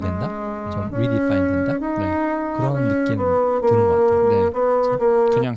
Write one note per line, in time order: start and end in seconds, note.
0.00 0.90 G#3
0.90 1.80 C#4
1.80 2.71 D#4
2.71 3.17 C#4
3.17 3.61 B3
3.61 4.52 A#3
4.52 4.98 B3
4.99 5.44 A#3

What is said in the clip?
된다? 좀 음. redefine 된다? 네. 그런 느낌 드는 것 같아. 네. 그치? 그냥